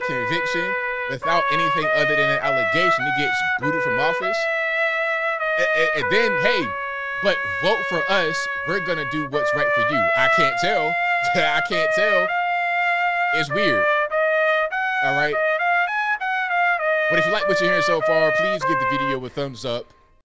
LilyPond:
\new Staff \with { instrumentName = "trumpet" } { \time 4/4 \tempo 4 = 100 b'2 cis''4 dis''4 | e''4 fis''4 b'4 e''4~ | e''4 dis''4 b'4 cis''4~ | cis''2.~ cis''8 d''8~ |
d''8 e''4 f''2 dis''8~ | dis''8 f''2 d''4 dis''8~ | dis''8 fis''4 dis''8 f''8 gis''8 fis''8 f''8 | dis''4 d''4 dis''4 c''4 | }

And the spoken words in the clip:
conviction, without anything other than an allegation, he gets booted from office. And, then, hey, but vote for us. We're going to do what's right for you. I can't tell. I can't tell. It's weird. All right. But if you like what you're hearing so far, please give the video a thumbs up,